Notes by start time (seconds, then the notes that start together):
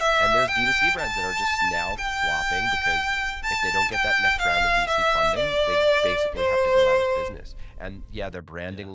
0.00 E5
0.47 G5
0.98 A5
1.98 G5
3.42 A5
3.91 G5
4.39 F5
4.87 E5
5.36 D5
6.36 C5